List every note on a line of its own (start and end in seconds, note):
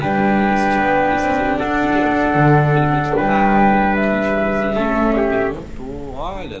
0.00 0.78 G3
0.00 4.75 D4
0.00 1.58 B4
0.00 1.58 G5
0.78 1.18 B3
1.18 1.58 C4
1.58 2.34 D4
1.58 3.16 A4
1.58 3.16 F#5
2.34 3.13 D3
3.16 4.75 G3
3.16 4.74 B4
3.16 3.95 G5
3.95 5.53 E5
4.75 5.54 A3
4.75 5.54 C#4
4.75 5.14 A4
5.16 5.56 G4